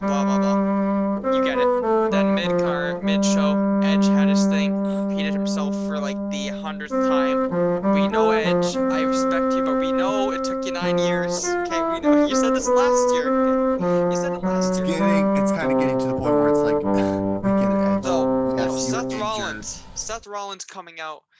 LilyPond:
\new Staff \with { instrumentName = "bassoon" } { \time 4/4 \tempo 4 = 100 g2 c'8 b8 a8 g8 | f4 g2.~ | g2.~ g8 c'8~ | c'8 f8 g8 a8 f8 c'4.~ |
c'2 f4 f'8 e'8 | d'8 c'8 b4 c'4 f4 | fis4 g4 c4 d4 | g,4 g4 c2 | }